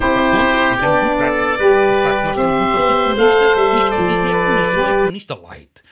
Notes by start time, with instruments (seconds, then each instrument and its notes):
0.00 tuba C4, saxophone E4, oboe G4 C5
0.77 tuba B3, saxophone D4, oboe D5
1.19 oboe A4
1.58 tuba G3, saxophone G4, oboe B4
2.36 tuba C4, oboe C5 E5
2.76 tuba B3
3.16 tuba A3, saxophone A4, oboe F5
3.55 tuba G3, oboe E5
3.90 oboe D5
3.97 tuba F3
4.32 oboe B4
4.73 tuba G3, saxophone G4